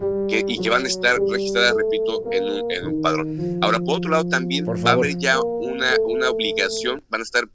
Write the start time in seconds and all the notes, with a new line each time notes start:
0.00 G3
0.57 F#3
1.15 G3
1.67 A3
2.25 A#3
2.83 D#3
3.37 F3
5.32 A#3
5.87 A3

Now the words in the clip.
que, y que van a estar registradas, repito, en un, en un padrón. Ahora, por otro lado, también va a haber ya una, una obligación, van a estar